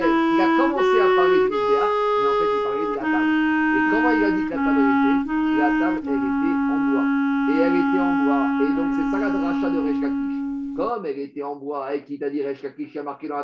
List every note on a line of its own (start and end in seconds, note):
0.00 0.74 E4
0.75 1.49 F#4
1.49 2.99 G#4
3.00 4.50 D#4
4.52 5.24 C#4
5.24 5.99 D#4
6.02 10.89 C#4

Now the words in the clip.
il a commencé à parler du Misbeach, mais en fait, il parlait de la table. Et comment il a dit que la table était? La table, elle était en bois. Et elle était en bois. Et donc, c'est ça la dracha de Resh Lakish. Comme elle était en bois et qui t'a dit Resh Lakish, a marqué dans la